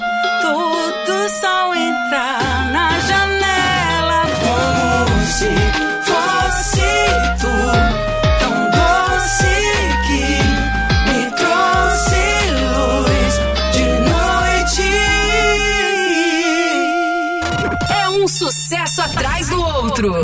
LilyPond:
\new Staff \with { instrumentName = "clarinet" } { \time 4/4 \tempo 4 = 106 f''4 dis''2 f''4 | g''2. dis''4 | f''4 g''2. | f''4 g''8 f''8 dis''4 f''4 |
g''4 ais''4 g''2 | f''2 dis''4 d''4 | dis''4 f''4 g''4 f''8 g''8~ | g''4 f''2. | }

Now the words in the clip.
todo sol entrar na janela como se atrás do outro.